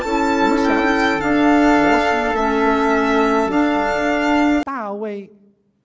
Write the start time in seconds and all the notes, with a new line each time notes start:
0.00 C#4 E4 A4 A5
0.63 G5
1.20 D4 F5
2.33 A3 C#4 E5
3.48 D4 F5